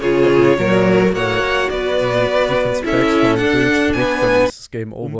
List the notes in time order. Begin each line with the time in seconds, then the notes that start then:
0.00 C#3 F4 G#4 C#5
0.57 F#3 F#4 A#4
1.12 A#3 C#5 F#5
1.69 B3 B4 D5
2.81 C#4 E4 A4 E5
3.36 D4 F#5
3.92 B3 B4 G#5